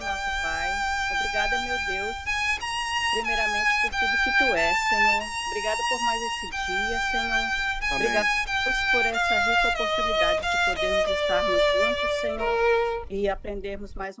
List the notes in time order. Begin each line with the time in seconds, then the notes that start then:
0.00 G5
2.26 G#5
2.60 A#5
3.24 G#5
3.92 G5
4.56 A5
5.20 A#5
6.51 G5
7.81 G#5
8.46 G5
9.13 F5
9.75 D#5
10.42 F5
10.75 D#5
11.06 D5
12.38 A#4